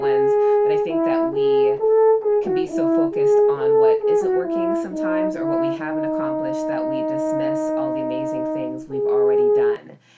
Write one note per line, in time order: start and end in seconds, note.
0.00 0.89 G#4
0.89 1.32 E4
1.32 1.76 G#4
1.79 2.22 A4
2.22 2.44 G#4
2.45 2.67 F#4
2.70 3.12 E4
3.12 3.56 G#4
3.56 4.00 A4
4.00 4.21 G#4
4.21 4.43 F#4
4.43 4.88 E4
4.90 5.34 D#4
5.34 5.77 E4
5.77 8.88 D#4
8.90 9.76 G#4